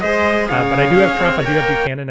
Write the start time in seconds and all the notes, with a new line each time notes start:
0.00 G#3 G#4 C5 D#5
0.47 C#3 C#5 F5
0.94 C#4
1.17 C4
1.40 A#3 A#4 G5